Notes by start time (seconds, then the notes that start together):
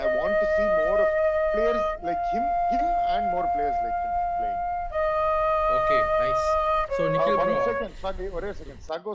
0.00 D#5
1.96 F5
4.90 D#5
6.88 C#5